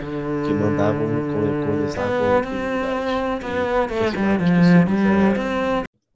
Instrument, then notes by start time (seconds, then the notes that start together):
cello
0.00 D3
1.96 B3
2.43 C4
3.41 B3
3.89 A3
4.15 G3
4.39 F3
4.86 G3
5.36 C4